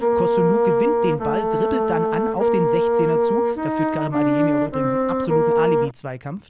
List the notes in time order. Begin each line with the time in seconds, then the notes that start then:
0.00 A#3
1.18 A3
2.38 A#3
3.55 D#4
4.10 D4
4.71 C4
5.28 A#3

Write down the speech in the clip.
Kosunu Nanu gewinnt den Ball, dribbelt dann an auf den 16er zu. Da führt Karim Adeyemi auch übrigens einen absoluten Alibi-Zweikampf.